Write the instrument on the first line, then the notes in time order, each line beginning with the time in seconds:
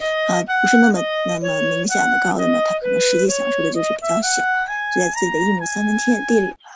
clarinet
0.00 D#5
0.47 F#5
0.94 D#5
1.41 C#5
1.88 F#5
2.35 D#5
2.81 B4
3.28 C#5
3.74 D#5
4.01 E5
4.21 F#5
4.67 G#5
5.14 A#5
5.59 G#5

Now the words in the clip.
啊不是那么那么明显的高的呢，他可能实际享受的就是比较小，就在自己的一亩三分天地里